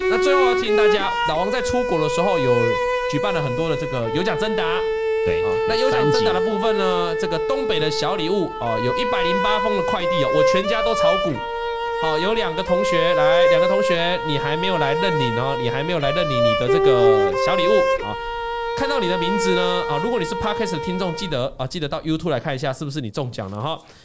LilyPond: \new Staff \with { instrumentName = "violin" } { \time 4/4 \tempo 4 = 90 fis'4 gis'8 ais'8 b'2~ | b'2 a'2~ | a'1~ | a'4 b'2 c''4 |
d''4 ais'2 c''4~ | c''4 ais'2. | d''4 g'4 c''4 ais'4~ | ais'1 | }